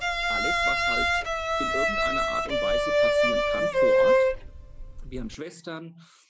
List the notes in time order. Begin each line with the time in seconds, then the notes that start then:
0.00 F5
1.25 E5
2.49 D5
3.73 C5